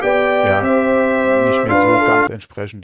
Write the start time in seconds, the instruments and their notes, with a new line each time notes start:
0.00 tuba B3, trombone G4, horn D5, trumpet G5
0.60 tuba C4, horn C5, trumpet E5
1.68 tuba D4, trombone F4, horn B4, trumpet F5
1.98 horn A4